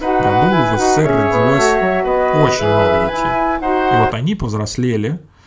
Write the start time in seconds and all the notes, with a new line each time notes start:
0.00 D#4 F#4 B4 F#5
0.50 E4 G#5
0.75 D#4 F#4 F#5
1.02 C#4 G#4 C#5 E5
1.29 B3
1.53 A3 F#4
1.80 F#3
2.03 B3 B4 D#5
2.57 E3 G#4 E5
3.07 E4 G#5
3.59 D#4 F#4 C5 F#5